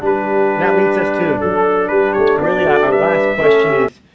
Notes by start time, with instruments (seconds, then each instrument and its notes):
0.00 tuba G3, trombone D4, horn G4, trumpet B4
1.39 tuba F#3, horn A4, trumpet A4
1.88 tuba G3, horn G4, trumpet B4
2.12 tuba A3, trumpet C#5
2.39 tuba B3, horn F#4, trumpet D5
2.65 tuba A3
2.86 tuba G3, horn B4, trumpet E5
3.40 tuba A3, trombone C#4, horn A4
3.67 horn G4